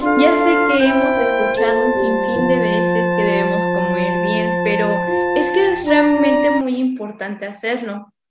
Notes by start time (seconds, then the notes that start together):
0.00 D4 F4 A4 F5
0.76 C4 E4 C5 G5
1.16 A#3
1.55 A3 F4 A5
1.94 G3
2.35 F3
5.06 F4
5.83 D4 D5 A#5